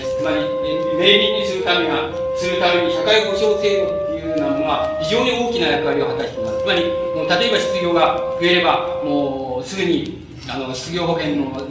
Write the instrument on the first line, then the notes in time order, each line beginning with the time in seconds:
horn
0.00 C5
1.58 A#4
2.10 C5
3.18 D5
4.22 D#5
5.28 A#4
6.33 C5